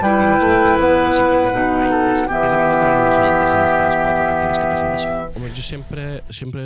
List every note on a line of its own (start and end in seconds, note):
0.00 0.38 G3
0.00 1.51 E4
0.00 1.90 B4
0.00 0.77 G5
0.39 0.77 A3
0.79 1.52 B3
0.79 2.30 F#5
1.51 2.27 B2
1.51 2.26 D#4
1.90 2.27 A4
2.27 5.31 E3
2.27 5.29 B3
2.27 5.27 G4
2.27 5.31 E5